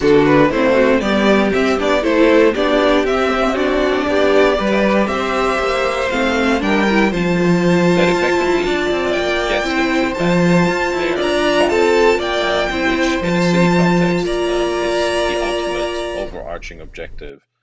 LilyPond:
<<
  \new Staff \with { instrumentName = "violin" } { \time 4/4 \tempo 4 = 118 a'8 b'8 c''4 d''4 e''8 d''8 | c''4 d''4 e''4 d''4~ | d''2 e''2 | f''4 g''4 a''2~ |
a''2 g''2 | a''2 ais''4 a''4 | g''2 a''2 | ais''1 | }
  \new Staff \with { instrumentName = "violin" } { \time 4/4 fis'4 e'8 fis'8 g'2 | a'4 g'2 fis'4 | g'4 b'4 c''2~ | c''4 ais'4 c''2~ |
c''4 d''2 c''4~ | c''2 d''4 a'4 | d''4 c''2. | d''1 | }
  \new Staff \with { instrumentName = "viola" } { \time 4/4 d'4 c'4 b4 c'8 d'8 | e'4 d'4 c'4 d'4~ | d'4 g'2. | c'4 d'8 e'8 f'2~ |
f'2. e'4 | f'1~ | f'4 e'4 f'2~ | f'1 | }
  \new Staff \with { instrumentName = "cello" } { \time 4/4 d4 a4 g4 c'8 b8 | a4 b4 c'2 | b4 g4 c'4 ais4 | a4 g4 f2 |
f'8 e'8 d'8 c'8 ais4 c'4 | f4 f'8 e'8 d'4 c'4 | ais4 c'4 f2 | ais1 | }
>>